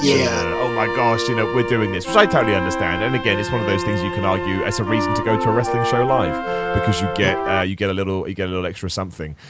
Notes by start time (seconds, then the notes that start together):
0.00 A#3 D5 A#5
0.07 F4
2.03 C4 E4 C5 G5
3.23 F3 F4 A5
4.49 F4
4.85 D4 D5 A#5
5.23 C4 A4 A5
5.62 A#3 D5 G5
6.04 C4 E4 C5
6.22 F5
6.42 F3 A4
7.21 E4 G4 G5
7.43 D5